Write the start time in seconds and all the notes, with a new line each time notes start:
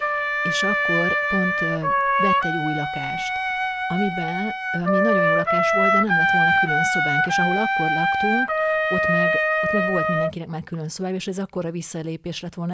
0.00 D5
1.82 C#5
2.41 F#5
4.84 D5
5.45 E5
6.07 G5
6.67 F#5
7.28 G5
8.48 D#5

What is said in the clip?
és akkor pont vett egy új lakást, amiben, ami nagyon jó lakás volt, de nem lett volna külön szobánk, és ahol akkor laktunk, ott meg, ott meg volt mindenkinek már külön szobája, és ez akkora visszalépés lett volna